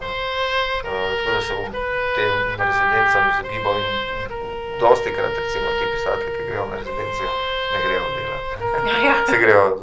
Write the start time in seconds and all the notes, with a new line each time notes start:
0.00 C5
0.83 A#4
1.73 B4
2.58 G4
3.43 C5
4.29 A#4
6.85 C5
8.59 A#4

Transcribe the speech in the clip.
ne. Uh, tako da se bom tem rezidencam izogibal in dosti krat, recimo, ti pisatelji, ki grejo na rezidence, ne grejo delati. Ja, ja. Se grejo